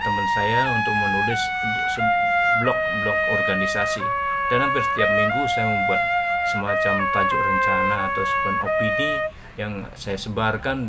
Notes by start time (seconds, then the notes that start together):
0.00 A#5
0.65 G#5
1.30 F#5
1.98 F5
2.64 D#5
3.99 C#5
4.98 D#5
5.29 F5
6.66 D#5
6.98 C#5
7.30 C5
7.96 C#5
8.65 D#5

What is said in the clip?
teman saya untuk menulis blog-blog organisasi. Dan hampir setiap minggu saya membuat semacam tajuk rencana atau sebuah opini yang saya sebarkan